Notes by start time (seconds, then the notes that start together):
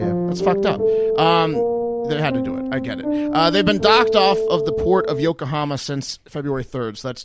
0.00 F3
0.39 G3
0.77 A3
1.52 A#3
2.28 C4
3.03 D4
3.79 A3